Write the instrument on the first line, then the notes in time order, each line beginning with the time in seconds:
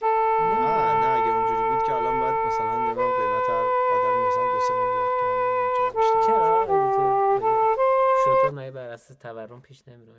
saxophone
0.01 A4
2.95 B4
5.93 A4
6.65 G4
7.39 A4
7.76 C5